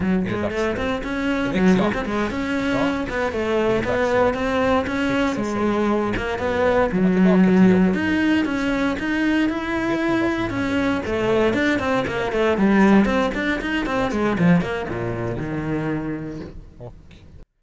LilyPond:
\new Staff \with { instrumentName = "cello" } { \time 4/4 \tempo 4 = 117 fis8 gis8 a8 c'8 cis'4 fis8 gis16 c'16 | gis8 cis'4. b8 a4 b8~ | b8 c'4 cis'4 gis4. | ais8 b4 fis2 dis'8~ |
dis'8 cis'4 dis'4 e'4.~ | e'8 cis'4 a4 d'8 c'8 ais8 | a8 g4 c'8 d'8 dis'8 c'8 gis8 | f8 ais8 ais,4 dis2 | }